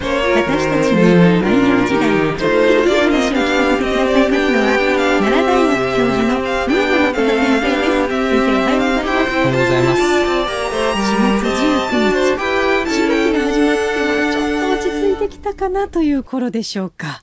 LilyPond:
<<
  \new Staff \with { instrumentName = "violin" } { \time 4/4 \tempo 4 = 126 cis''4 c''2 ais'4~ | ais'4 c''4 d''8 dis''8 f''4 | dis''8 d''8 g''4. f''8 e''4~ | e''4. f''8 g''4 f''4~ |
f''4 e''4. f''8 g''4 | a''2 ais''2 | a''2 g''4 a''8 g''8 | fis''1 | }
  \new Staff \with { instrumentName = "violin" } { \time 4/4 c''8 ais'4. a'4 f'4 | g'4 f'2 g'4~ | g'1~ | g'2. a'4 |
g'2. c''4~ | c''4 d''4. c''8 ais'4 | dis''4 d''8 c''8 b'4 a'4~ | a'1 | }
  \new Staff \with { instrumentName = "viola" } { \time 4/4 cis'8 f'8 fis'8 c'8 f'8 dis'8 d'4 | dis'4 a4 d'8 c'8 d'4 | c'4 d'8 c'8 d'4 c'4~ | c'2 d'4 c'4 |
d'4 c'2 g'8 e'8 | f'2 g'2~ | g'4 fis'4 g'4 e'4 | d'1 | }
  \new Staff \with { instrumentName = "cello" } { \time 4/4 ais4 dis4 f4 ais,4 | dis4 dis'4 ais4 b4 | c'4 b2 c'4 | c4 c'4 b4 a4 |
b4 c'2 e'8 c'8 | f'8 e'8 d'8 c'8 ais8 a8 g4 | c'4 d'4 e'4 cis'4 | d'1 | }
>>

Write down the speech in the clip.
私たちに万葉時代のちょっぴりいい話を聞かせてくださいますのは、奈良大学教授の上野誠先生です。先生おはようございますお。はようございます。4月19日、新学期が始まって、まあちょっと落ち着いてきたかなという頃でしょうか。